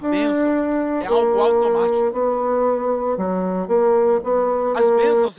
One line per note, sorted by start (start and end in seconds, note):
0.00 1.05 D4
1.07 2.12 A#3
2.12 3.17 B3
3.17 3.67 F#3
3.67 4.20 A#3
4.23 4.76 B3
4.76 5.28 A#3